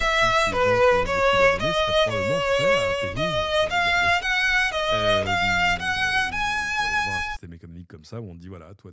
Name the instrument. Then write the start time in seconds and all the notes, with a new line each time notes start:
violin
0.00 E5
0.52 B4
1.06 C#5
1.59 D#5
2.09 C#5
3.16 D#5
3.69 F5
4.21 F#5
4.71 D#5
5.26 F5
5.79 F#5
6.31 G#5